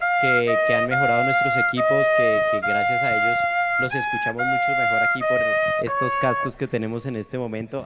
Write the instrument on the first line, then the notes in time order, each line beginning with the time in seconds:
trumpet
0.00 F5
0.46 D#5
0.90 F5
1.76 D#5
2.61 F5
3.89 G#5
4.37 F5
5.20 D#5
5.87 C#5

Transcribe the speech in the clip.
que, han mejorado nuestros equipos, que, gracias a ellos los escuchamos mucho mejor aquí por estos cascos que tenemos en este momento.